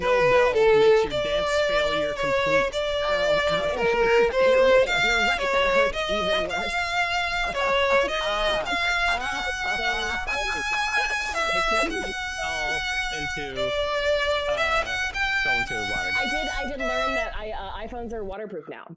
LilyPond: \new Staff \with { instrumentName = "violin" } { \time 4/4 \tempo 4 = 111 b'4 a'4 d''2 | cis''4 d''2 ais'4 | c''4 f''4 cis''4 dis''4 | f''2 cis''4 dis''4 |
f''4 fis''2 gis''4~ | gis''4 e''4 fis''2~ | fis''4 d''2 e''8 fis''8 | g''4 fis''2 e''4 | }